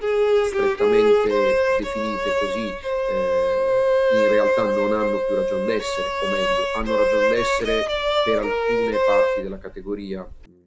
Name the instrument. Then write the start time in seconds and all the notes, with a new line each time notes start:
violin
0.00 G#4
0.52 G4
0.77 G#4
1.30 C5
1.82 C#5
2.82 C5
5.79 C#5
6.86 C5
7.35 C#5
7.64 D#5
7.88 D5
8.42 A#4
8.92 C5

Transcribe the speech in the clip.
strettamente definite così eh, in realtà non hanno più ragione d'essere, o meglio, hanno ragione d'essere per alcune parti della categoria.